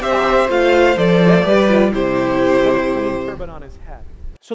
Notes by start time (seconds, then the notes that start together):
0.00 C4 G4 C5 E5
0.48 A3 F4 F5
0.97 F3 A4 D5
1.43 G3 G4 B4
1.68 F4
1.92 C3 E4 G4 C5